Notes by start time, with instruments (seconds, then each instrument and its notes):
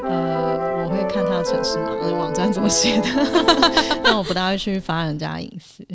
0.00 bassoon C4, horn C4, flute G4 E5
0.32 bassoon B3
0.57 bassoon C4
0.88 bassoon F#3, flute A4 D5
1.11 bassoon G#3, horn B3, flute B4
1.42 bassoon A3, horn C4, flute C5
1.69 horn E4, flute A4
1.97 bassoon D3, horn F4, flute B4
2.27 horn B3
2.52 bassoon E3, horn E4, flute G#4
2.81 horn D4
3.10 bassoon A2, horn C4, flute E4 A4